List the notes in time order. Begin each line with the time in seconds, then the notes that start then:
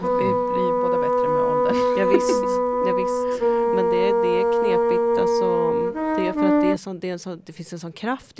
0.00 B3
3.39 A#3
5.93 D#4
6.34 D4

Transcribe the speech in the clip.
vi, vi blir båda bättre med åldern. Ja, visst, ja, visst. Men det, det är knepigt alltså. Det är för att det, är sån, det, är sån, det finns en sån kraft